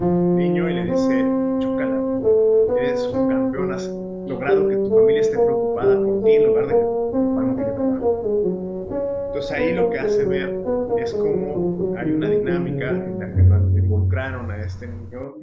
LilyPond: \new Staff \with { instrumentName = "tuba" } { \time 4/4 \tempo 4 = 135 f2 c'2~ | c'4 a4 b4 c'4 | fis2 g4 a4 | ais4 g4 a4 ais4 |
c'4 cis'8 c'8 ais8 gis8 fis4 | cis'4. b8 ais8 gis8 fis4 | b8 ais8 gis8 fis8 f8 fis8 dis8 gis8 | f8 cis8 fis4 fis,2 | }